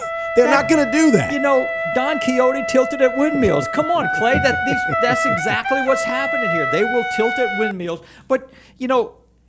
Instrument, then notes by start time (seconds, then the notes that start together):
trumpet
0.00 E5
4.01 F#5
4.91 E5
5.37 F#5
5.63 G5
5.87 E5
6.80 F#5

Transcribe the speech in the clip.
They're not gonna do that. You know, Don Quixote tilted at windmills. Come on, Clay. That these that's exactly what's happening here. They will tilt at windmills, but you know,